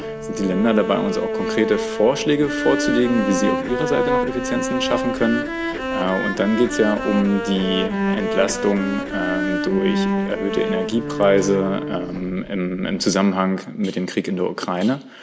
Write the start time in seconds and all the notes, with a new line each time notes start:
0.00 A3
2.46 D4
3.02 C4
3.67 B3
4.27 C4
5.18 D4
5.46 E4
5.77 C4
6.09 F4
6.37 E4
6.68 D4
6.97 C4
7.25 A#3
7.61 A3
7.90 G3
8.18 A3
8.50 B3
8.76 C#4
9.09 D4
9.70 G3
10.31 A3
10.92 D3